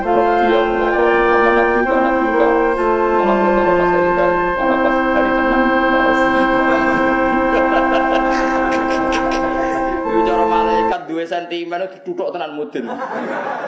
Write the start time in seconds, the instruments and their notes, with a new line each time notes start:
0.00 bassoon A3, clarinet F4, oboe C5, flute F5
0.48 flute G5
0.91 bassoon A#3, oboe D5
1.84 bassoon C4, clarinet E4, oboe C5
2.31 bassoon A#3
2.74 bassoon A3, clarinet F4, flute A5
3.22 bassoon G3
3.65 bassoon F3
4.57 bassoon C4, clarinet E4, flute G5
10.03 bassoon A3, flute A5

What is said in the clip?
Rabbi Allah, wa man nabiyuka nabiyuka malah buat orang pas hari hari, malah pas hari tenang malah. Iku cara malaikat duwe sentimen dituthuk tenan mudin.